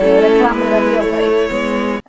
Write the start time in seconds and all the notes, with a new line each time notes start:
0.00 A3 C#4 E4 A4
0.49 G#3 B3 B4
1.00 A3 C#5
1.49 G#3 B3